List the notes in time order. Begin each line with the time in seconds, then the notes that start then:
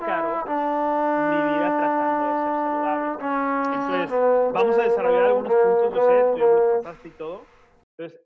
0.00 E4
0.46 D4
3.19 C#4
4.08 B3
4.55 A#3
4.99 B3
5.45 A#3
5.94 B3
6.37 A#3